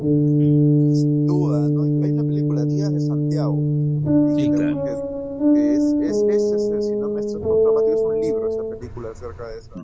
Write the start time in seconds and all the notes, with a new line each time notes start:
0.00 D3
4.05 D4
4.72 C#4
5.39 D4
6.06 G#3
7.42 A3